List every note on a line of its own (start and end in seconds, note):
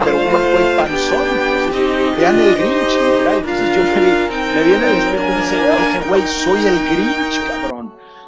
0.00 0.86 A3
0.00 0.87 F4
0.00 0.86 C5
0.00 0.85 F5
0.85 1.70 B3
0.85 1.73 D4
0.85 2.57 G4
0.85 1.71 G5
1.70 2.13 C4
1.70 2.16 D#4
1.70 3.44 D#5
2.16 2.58 D4
2.16 2.57 F4
2.57 3.43 D#4
2.57 3.43 G4
2.57 3.42 C5
3.42 4.28 D4
3.42 4.30 F4
3.42 7.70 A#4
3.42 4.30 F5
4.28 5.14 C4
4.28 5.15 D#4
4.28 5.16 G5
5.15 6.01 A#3
5.15 5.99 D4
5.15 6.01 G#5
5.99 7.70 D#4
5.99 7.70 G5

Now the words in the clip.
pero un güey panzón. O sea, vean el Grinch, literal. Entonces yo me vi, me vi en el espejo y dice, dije, güey, soy el Grinch, cabrón.